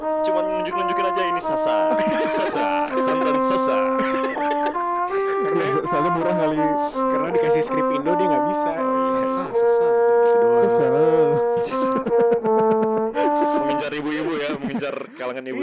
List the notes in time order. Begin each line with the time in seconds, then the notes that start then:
0.00 D#4
0.71 F4
1.42 D#4
2.54 D4
2.89 C4
4.37 D4
4.73 F4
5.10 G4
5.83 F4
6.19 D#4
6.55 D4
6.92 C4
7.30 A#3
7.67 C4
8.03 D4
8.75 C4
9.50 A#3
11.69 C4
12.06 A#3
12.41 A3
13.13 D4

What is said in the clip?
cuma nunjuk-nunjukin aja ini sasa. Sasa, santan sasa. So- soalnya murah kali. Karena dikasih skrip Indo dia nggak bisa. Oh, iya, sasa, iya. sasa, udah gitu doang. Sesal. mengincar ibu-ibu ya, mengincar kalangan ibu-ibu.